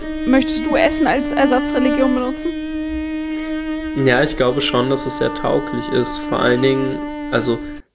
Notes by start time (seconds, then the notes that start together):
0.00 D#4
1.15 D4
2.22 D#4
4.48 D4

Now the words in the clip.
möchtest du Essen als Ersatzreligion benutzen? Ja, ich glaube schon, dass es sehr tauglich ist. Vor allen Dingen, also